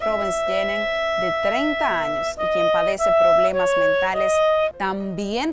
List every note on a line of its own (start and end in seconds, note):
0.00 2.35 E5
2.36 2.95 D#5
2.97 3.51 E5
3.51 4.10 C#5
4.12 4.71 D#5